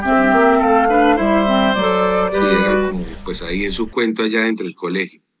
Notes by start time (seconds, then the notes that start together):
0.00 C4 G4 E5
0.32 A#3
0.58 A3 A4 F5
0.89 D4 B4
1.16 G3 E4 C5 E5
1.46 C4
1.73 F#3 D5
1.80 A4
2.31 G3 G4 B4
2.64 F#4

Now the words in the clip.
con nadie. Sí, eran como pues ahí en su cuento allá dentro del colegio.